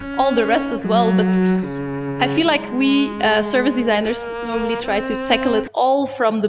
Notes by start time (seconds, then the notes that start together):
0.00 C#4
0.83 F#3
1.62 C#3
2.42 G#3
4.07 A#3
4.83 C4